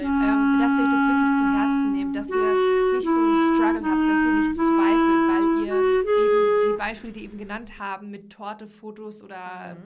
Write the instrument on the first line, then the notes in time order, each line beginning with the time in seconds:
clarinet
0.00 C#4
2.28 F#4
3.02 E4
3.79 D#4
4.54 E4
5.67 F#4
6.03 G#4